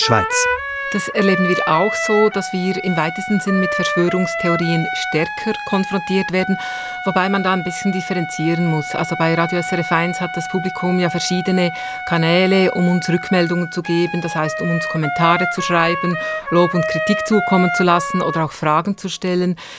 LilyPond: \new Staff \with { instrumentName = "trumpet" } { \time 4/4 \tempo 4 = 104 a'8 b'8 cis''4 d''4 e''4 | fis''2 d''4 e''4 | fis''4 gis''2 fis''4~ | fis''1~ |
fis''1~ | fis''1 | gis''4 dis''4 f''4 cis''4 | dis''8 cis''8 dis''4 f''4 cis''4 | }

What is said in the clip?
Schweiz. Das erleben wir auch so, dass wir im weitesten Sinn mit Verschwörungstheorien stärker konfrontiert werden, wobei man da ein bisschen differenzieren muss. Also bei Radio SRF 1 hat das Publikum ja verschiedene Kanäle, um uns Rückmeldungen zu geben, das heißt, um uns Kommentare zu schreiben, Lob und Kritik zukommen zu lassen oder auch Fragen zu stellen.